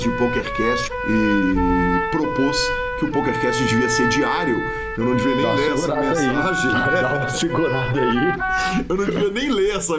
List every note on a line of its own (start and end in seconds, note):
0.00 0.43 B4
0.43 0.88 C#5
0.89 1.55 B4
1.55 2.22 A4
2.22 3.11 B4
3.11 4.99 A4
4.99 5.89 B4
5.93 6.14 A4
6.14 6.33 G4
6.33 7.45 F#4
7.48 7.93 B4
7.95 8.14 A4
8.14 8.36 G4
8.38 8.83 F#4